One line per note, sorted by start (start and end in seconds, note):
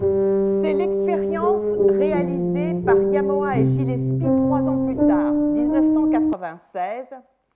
0.00 1.39 G3
1.39 1.75 G#3
1.77 2.12 G3
2.12 2.83 F3
2.86 3.53 G3
3.53 4.23 C3
4.23 4.93 C4
4.97 5.67 D4
5.67 6.33 D#4